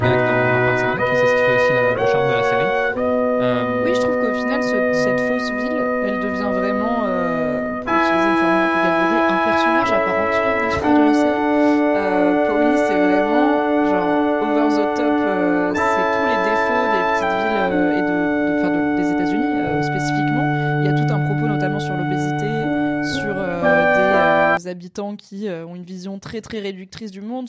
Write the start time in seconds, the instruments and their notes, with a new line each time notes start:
0.00 tuba B2, trombone D#4, horn F#4, trumpet B4
0.97 tuba B3, trombone F#4, horn B4, trumpet D#5
1.95 tuba A#3, horn C#5, trumpet F#5
2.93 tuba B3, horn B4, trumpet D#5
7.86 trombone E4, tuba E4, trumpet G#5
9.82 tuba C#4, horn A4, trumpet E5
10.82 trombone D4, tuba D4, trumpet F#5
15.74 tuba C#4, trombone E4, trumpet A5
17.21 trumpet G5
17.69 tuba D4, trombone D4, trumpet F#5
19.66 tuba D3
22.61 tuba D4
23.11 tuba C#4
23.59 tuba B3, horn D5, trumpet G5
24.11 trombone E4